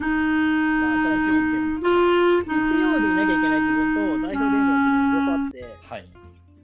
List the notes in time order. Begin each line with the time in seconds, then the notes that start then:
0.00 D#4
1.81 F4
2.46 D#4
4.30 C#4